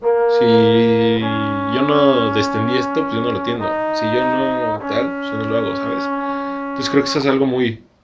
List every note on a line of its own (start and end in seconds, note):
0.02 1.20 A#3
1.20 3.59 C#4
3.59 4.79 D#4
4.79 7.19 C#4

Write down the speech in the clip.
Si yo no destendí esto, pues yo no lo tiendo. Si yo no tal, pues yo no lo hago, ¿sabes? Entonces creo que eso es algo muy,